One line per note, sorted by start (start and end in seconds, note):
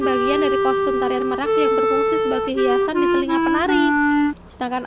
0.00 1.41 G4
1.43 2.51 A4
2.54 2.90 G4
2.91 3.24 F4
3.24 3.60 E4
3.64 4.33 D4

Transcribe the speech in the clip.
bagian dari kostum tarian merak yang berfungsi sebagai hiasan di telinga penari. Sedangkan